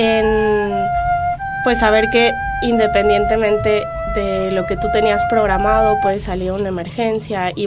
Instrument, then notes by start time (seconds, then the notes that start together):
flute
0.00 G#5
0.68 F5
1.38 G5
2.69 F5
3.40 E5
4.75 F5
5.45 G5